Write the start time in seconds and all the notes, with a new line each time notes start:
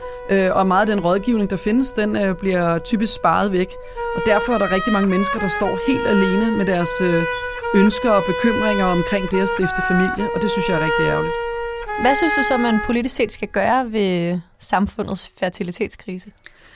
0.00 B4
3.95 A#4
4.49 D#5
5.09 C#5
5.36 G#4
5.63 A#4
6.78 B4
7.61 A#4
7.91 B4
9.31 A#4
9.60 F#4
10.18 A#4
11.86 G#4